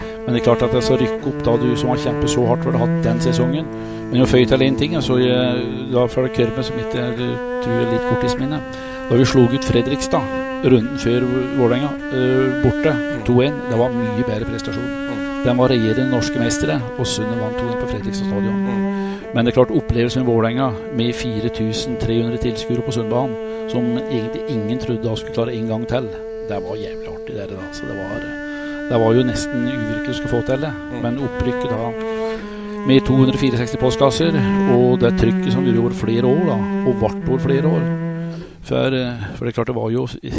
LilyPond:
\new Staff \with { instrumentName = "cello" } { \time 4/4 \tempo 4 = 50 a4 d4 e4 a,4~ | a,4 a4 b4 c'4~ | c'4 cis'4 d'4 b4 | cis'4 d'4 b4 g4 |
a1~ | a2. d'4~ | d'2 b8 a8 gis4 | a8 g8 fis4 g4 e4 | }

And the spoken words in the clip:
Men det er klart at det skal rykke opp da du som har kjempet så hardt for det hatt den sesongen. Men å føye til én ting, så jeg, da får det Kørme, som ikke er, tror jeg litt korttidsminne Da vi slo ut Fredrikstad runden før Vålerenga uh, borte, Mm. 2-1, det var mye bedre prestasjon. Mm. De var regjerende norske mestere, og Sundet vant 2-1 på Fredrikstad stadion. Mm. Men det er klart opplevelsen med Vålerenga, med 4300 tilskuere på Sundbanen, som egentlig ingen trodde da skulle klare en gang til, det var jævlig artig. Det, da. Så det, var, det var jo nesten uvirkelig å skulle få til det. Mm. Men opprykket da med 264 postkasser, og det trykket som vært over flere år, da, og vart over flere år. For, eh, for det er klart det var jo